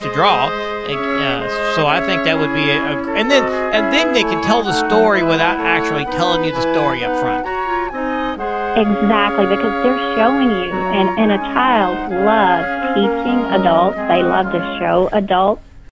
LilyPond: <<
  \new Staff \with { instrumentName = "flute" } { \time 4/4 \tempo 4 = 129 dis''2 e''4 dis''4 | e''4 cis''2 dis''4 | e''4 gis''4 fis''4 e''8 fis''8~ | fis''2 gis''4 fis''4 |
ais''4 gis''4 fis''4 f''4~ | f''2. ais''4 | gis''4. fis''8 f''2~ | f''4 dis''2 cis''4 | }
  \new Staff \with { instrumentName = "oboe" } { \time 4/4 c''2 cis''4 c''4 | cis''4 gis'4. a'4 gis'8~ | gis'4 cis''4 fis'4 b'4 | cis''4 b'2. |
cis''4 dis''4 c''4 cis''4~ | cis''1~ | cis''4 c''4 gis'2 | ais'2 gis'8 fis'8 f'4 | }
  \new Staff \with { instrumentName = "clarinet" } { \time 4/4 gis'1~ | gis'4 e'2 fis'4 | e'2 dis'4 e'4~ | e'4 dis'4 e'4 dis'4 |
fis'8 f'8 dis'4 gis'2~ | gis'2. fis'8 f'8 | dis'8 cis'8 dis'4 cis'2~ | cis'2 c'4 gis4 | }
  \new Staff \with { instrumentName = "bassoon" } { \time 4/4 gis2 cis'4 gis4 | cis'2. c'4 | cis'8 b8 a8 gis8 a8 fis8 gis4 | a4 b4 e4 b4 |
fis'4 c'4 gis4 cis'4~ | cis'2. fis4 | gis2 cis4 cis'8 c'8 | ais8 gis8 fis4 gis4 cis4 | }
>>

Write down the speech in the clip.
to draw. Uh, so I think that would be a, a, and then and then they can tell the story without actually telling you the story up front. Exactly, because they're showing you, and and a child loves teaching adults. They love to show adults